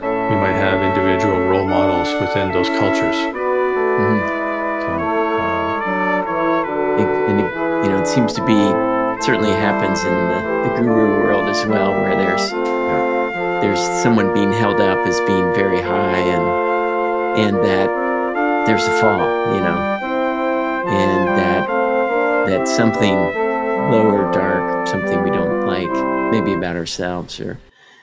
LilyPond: <<
  \new Staff \with { instrumentName = "trumpet" } { \time 4/4 \tempo 4 = 72 e''2 fis''4 e''4 | d''2 cis''4 d''8 cis''8 | b'2 a'4 c''4~ | c''4 d''4 e''4 f''4~ |
f''4 d''2 f''4~ | f''4 d''4 f''4 g''4~ | g''4 a''8 g''8 f''4 e''4~ | e''4 d''2 c''4 | }
  \new Staff \with { instrumentName = "saxophone" } { \time 4/4 a'1 | b'2 a'2~ | a'4 gis'4 e'4 a'4~ | a'8 g'8 f'4 g'4 f'4 |
a'4 ais'2 c''4~ | c''4 ais'4 a'4 d''4 | c''2. g'4 | a'2 g'8 f'8 e'4 | }
  \new Staff \with { instrumentName = "horn" } { \time 4/4 cis'2 d'4 e'4 | fis'4 e'2 d'8 e'8 | fis'4 e'8 d'8 c'4 e'4 | a2 ais4 c'4 |
f'1~ | f'1 | e'4 f'4 c'8 d'8 e'8 d'8 | c'2 b4 g4 | }
  \new Staff \with { instrumentName = "bassoon" } { \time 4/4 a,4 a4 d'4 cis'4 | b8 a8 gis4 a8 gis8 fis8 e8 | d4 e4 a,4 a8 g8 | f8 e8 d4 g4 a4 |
f4 ais2 a4~ | a4 ais8 c'8 d'8 a8 ais8 g8 | c'4 f8 g8 a8 ais8 c'8 b8 | a8 g8 f4 g4 c4 | }
>>